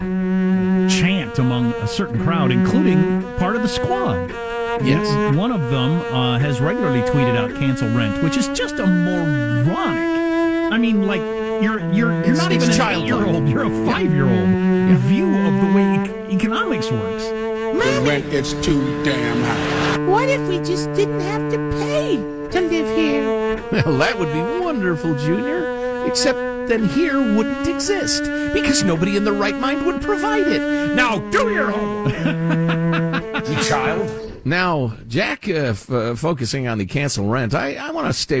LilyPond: \new Staff \with { instrumentName = "cello" } { \time 4/4 \tempo 4 = 56 fis4 ais4 fis4 b4 | ais8 gis8 ais4 b4 cis'4 | d'4 e'4 a4 e4 | a,4 fis4 g4 a4~ |
a4 d2.~ | d4 a4 ais4 b4~ | b4 cis'4 d'4 cis'4 | d'4 gis4 e4 a4 | }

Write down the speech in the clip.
uh, chant among a certain crowd, including part of the squad. Yes. One of them uh, has regularly tweeted out cancel rent, which is just a moronic. I mean, like you're you're you're It's- not even an eight year old. You're a five year old Yeah. view of the way ec- economics works. The rent is too damn high. What if we just didn't have to pay to live here? Well, that would be wonderful, Junior. Except then here wouldn't exist because nobody in the right mind would provide it. Now do your homework, you child. Now, Jack, uh, f- uh, focusing on the cancel rent, I, I want to stay